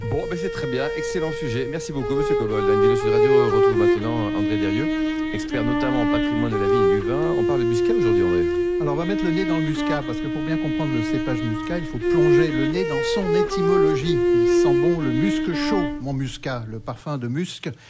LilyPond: \new Staff \with { instrumentName = "viola" } { \time 4/4 \tempo 4 = 120 ais'1 | gis'4 g'4 gis'4 g'8 f'8 | dis'2. d'4~ | d'4 g'4 f'2~ |
f'2 dis'4. d'8 | dis'1 | f'4 dis'8 ais'4 gis'8 g'4 | f'2 dis'4 d'4 | }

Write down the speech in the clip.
Bon, ben c'est très bien, excellent sujet. Merci beaucoup, Monsieur Cobold. Une vidéo Sud Radio retrouve maintenant André Derieux, expert notamment en patrimoine de la vigne et du vin. On parle de muscat aujourd'hui, André. Alors on va mettre le nez dans le muscat, parce que pour bien comprendre le cépage muscat, il faut plonger le nez dans son étymologie. Il sent bon le musc chaud, mon muscat. Le parfum de musc